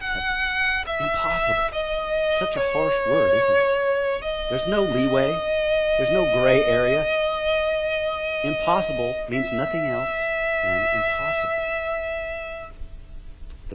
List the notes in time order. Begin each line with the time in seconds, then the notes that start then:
0.00 F#5
0.86 E5
1.72 D#5
2.55 C#5
4.21 D#5
9.31 E5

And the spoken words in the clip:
heaven. Impossible. Such a harsh word, isn't it? There's no leeway, there's no gray area. Impossible means nothing else than impossible. The